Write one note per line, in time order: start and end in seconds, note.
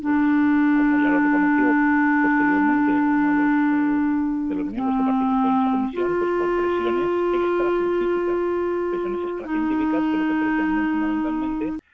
0.00 4.71 D4
4.74 5.92 C4
5.93 9.44 F4
9.44 11.79 D#4